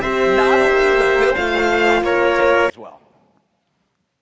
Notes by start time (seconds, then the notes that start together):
0.00 C4 G4 C5 E5
0.67 A#3
1.35 A3 F4 F5
2.01 A#3 A#4 C#5